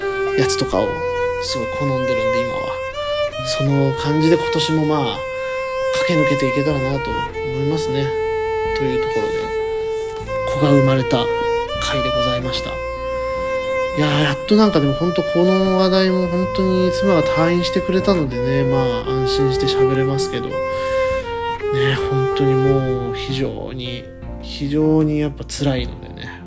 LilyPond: \new Staff \with { instrumentName = "violin" } { \time 4/4 \tempo 4 = 82 g'4 b'4 c''2 | d''8 dis''8 ais'2 c''4~ | c''4. ais'8 a'2~ | a'2 c''4 ais'4 |
d''4 c''2. | d''2 c''2~ | c''4 b'4 g'2 | c''4 ais'8 gis'8 g'2 | }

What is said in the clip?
やつとかをすごい好んでるんで今は。その感じで今年もまあ駆け抜けていけたらなと思いますね。というところで子が生まれた回でございました。いややっとなんかでも本当この話題も本当に妻が退院してくれたのでねまあ安心して喋れますけど。ね本当にもう非常に非常にやっぱ辛いのでね